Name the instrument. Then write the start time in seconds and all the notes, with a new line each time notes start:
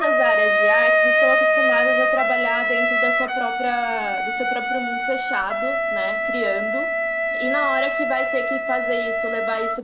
trumpet
0.00 D#5
2.18 E5
3.27 F#5
5.49 E5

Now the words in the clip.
as áreas de artes estão acostumadas a trabalhar dentro da sua própria, do seu próprio mundo fechado, né, criando e na hora que vai ter que fazer isso, levar isso